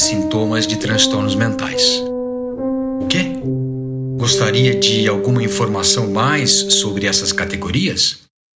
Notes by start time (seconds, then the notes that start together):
0.00 D#4
0.88 C4
1.71 B3
2.57 C4
3.42 C3
4.27 G3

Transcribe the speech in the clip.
sintomas de transtornos mentais. O quê? Gostaria de alguma informação mais sobre essas categorias?